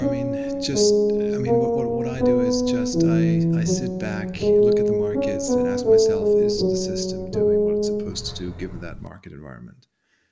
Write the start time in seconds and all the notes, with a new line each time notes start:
0.00 C#4
0.73 G#3
1.46 A#3
2.20 B3
2.93 E3
3.66 F#3
4.41 G#3
5.14 C#4
5.47 B3
5.84 A3
6.20 G#3
6.60 F#3
7.33 G#3